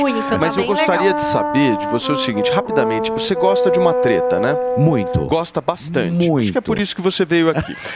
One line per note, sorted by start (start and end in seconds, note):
0.00 0.66 C#4
0.70 2.01 D4
2.01 2.31 C4
2.31 2.64 B3
2.66 3.31 A3
3.31 5.29 B3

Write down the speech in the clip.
Muito, tá mas eu bem gostaria legal. de saber de você o seguinte, rapidamente, você gosta de uma treta, né? Muito. Gosta bastante. Acho que é por isso que você veio aqui.